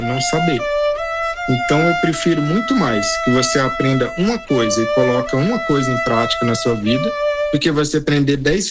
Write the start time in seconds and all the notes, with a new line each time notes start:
0.00 F5
0.58 D5
0.97 E5
1.35 F5
2.12 E5
4.48 D5
5.26 E5
6.85 D5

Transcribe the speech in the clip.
não saber. Então eu prefiro muito mais que você aprenda uma coisa e coloque uma coisa em prática na sua vida do que você aprender dez